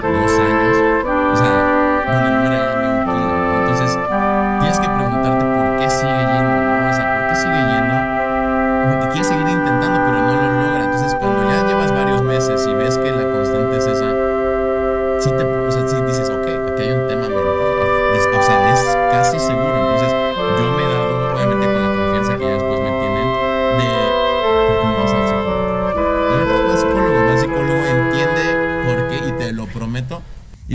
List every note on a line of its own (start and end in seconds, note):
0.00 1.00 A3
0.00 1.04 E4
0.00 1.03 A4
0.00 1.04 C5
1.00 2.02 B3
1.00 2.01 D4
1.00 2.05 D5
1.06 3.05 G4
2.01 4.05 C4
2.01 3.04 C4
2.01 3.06 E5
3.04 4.06 F3
3.04 4.07 A4
3.04 5.09 D5
4.05 5.10 G3
4.05 5.07 B3
4.05 11.20 G4
5.09 8.15 C3
5.09 9.13 C4
5.09 9.18 E5
8.15 9.16 C4
9.13 11.19 B3
9.13 11.16 D4
9.13 12.24 G5
11.19 12.22 G3
11.19 20.34 G4
11.19 12.21 B4
12.21 17.31 C4
12.21 17.28 C5
12.21 17.30 E5
17.28 19.35 B3
17.28 19.31 D5
17.28 18.31 D5
18.32 18.83 G5
18.85 19.31 F5
19.31 20.35 C4
19.31 21.35 C5
19.31 20.33 E5
20.35 21.37 F3
20.35 21.39 A4
20.35 22.39 D5
21.35 22.37 G3
21.35 24.39 G4
21.35 22.37 B4
22.37 23.38 C3
22.37 25.95 C5
22.37 25.43 E5
23.38 23.89 C4
23.92 24.42 B3
24.39 24.93 A3
24.39 25.92 A4
24.94 25.45 G3
25.43 25.94 F#3
25.43 26.45 D5
25.93 26.43 G#3
25.93 29.49 E4
25.93 26.94 B4
26.43 27.44 A3
26.43 27.48 C5
26.94 27.45 A4
27.47 29.50 E3
27.47 29.51 G#4
27.47 29.54 B4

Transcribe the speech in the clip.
dos años, o sea, donde no me regalan ni un kilo, ¿no? Entonces, tienes que preguntarte por qué sigue yendo, ¿no? O sea, ¿por qué sigue yendo? Porque quiere seguir intentando, pero no lo logra. Entonces, cuando ya llevas varios meses y ves que la constante es esa, sí te, o sea, sí dices, ok, aquí hay un tema mental. O sea, es casi seguro. Entonces, yo me he dado, obviamente con la confianza que ya después me tienen, de, ¿por qué no vas al psicólogo? De verdad, va al psicólogo, va al psicólogo, entiende por qué y te lo prometo. Y